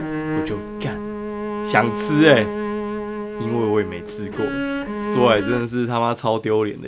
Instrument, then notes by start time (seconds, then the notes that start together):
cello
0.00 D#3
0.48 G#3
4.36 C#4
4.86 G#3
5.38 C#4